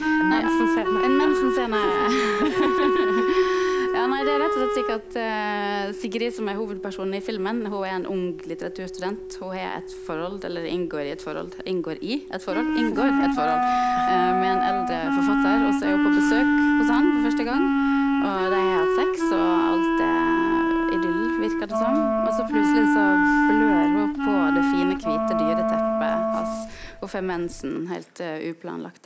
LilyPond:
\new Staff \with { instrumentName = "clarinet" } { \time 4/4 \tempo 4 = 72 dis'8 e'8 fis'4 gis'4 fis'4~ | fis'4 gis'4 fis'2~ | fis'1~ | fis'2. dis'8 cis'8 |
b2 cis'4 d'4~ | d'4 cis'4 fis'4 e'4~ | e'2 a4 d'4~ | d'4 cis'4 a2 | }